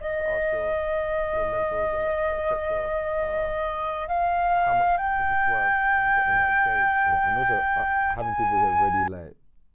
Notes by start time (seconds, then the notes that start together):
0.00 D#5
4.07 F5
4.97 G5
8.19 G#5